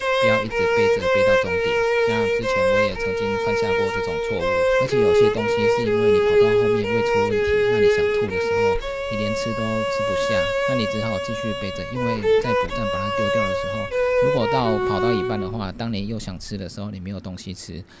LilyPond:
\new Staff \with { instrumentName = "violin" } { \time 4/4 \tempo 4 = 123 c''4 ais'4 c''4 ais'4~ | ais'4 c''4 ais'2~ | ais'4 c''4 gis'4 ais'4 | gis'2 ais'4 gis'4~ |
gis'4 ais'4 cis''2~ | cis''1~ | cis''8 b'8 a'8 b'8 cis''2~ | cis''8 b'4 ais'8 fis'2 | }